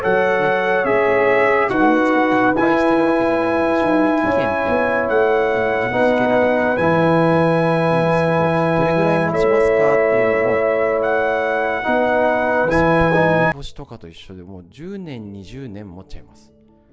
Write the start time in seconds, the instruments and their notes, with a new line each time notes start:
0.00 tuba F#3, trombone A4, horn C#5, trumpet F#5
0.84 tuba C#4, trombone G#4, trumpet E5
1.69 tuba D#4, trombone F#4, horn B4, trumpet F#5
2.56 tuba E4, trombone E4, trumpet G#5
3.81 tuba D#4
4.23 tuba C#4, horn C#5
4.68 tuba B3
5.08 tuba A3, trumpet F#5
5.92 tuba B3, trombone D#4, horn B4
6.77 tuba E3, trombone E4, trumpet G#5
9.31 tuba A3, horn C#5, trumpet E5
11.02 trumpet F#5
11.83 tuba B3, trombone D#4, horn B4
12.67 tuba E3, trombone E4, trumpet G#5
13.13 trombone D#4